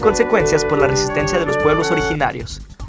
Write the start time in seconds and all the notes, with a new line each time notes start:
0.00 B3 D4 F#4 B4
0.36 A3
0.74 G3 G4
1.08 C#5
1.44 F#3 A4 D5
1.80 C#4 F#5